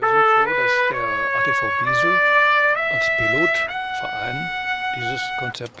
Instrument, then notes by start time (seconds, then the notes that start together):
trumpet
0.02 A4
0.46 B4
0.92 C#5
1.85 D5
2.75 E5
3.68 F#5